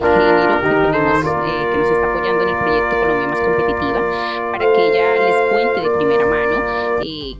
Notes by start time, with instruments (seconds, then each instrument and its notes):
0.00 tuba A#3, trombone D4, horn F4, trumpet A#4
0.60 tuba D#3, trombone D#4, horn G4
0.91 horn A4, trumpet C5
1.21 tuba A#3, trombone F4, horn A#4, trumpet D5
4.58 tuba A3, horn C5, trumpet F5
5.82 tuba A#3, horn A#4, trumpet D5